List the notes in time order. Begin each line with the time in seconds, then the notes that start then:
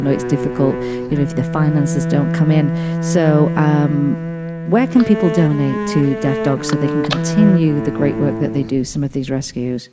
0.00 B2
1.15 E3
4.95 A3
5.50 G#3
6.04 A3
6.56 D3
7.12 E3
7.65 A2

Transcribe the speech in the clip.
know it's difficult. You know, if the finances don't come in. So. Um, where can people donate to Deaf Dogs so they can continue the great work that they do? Some of these rescues.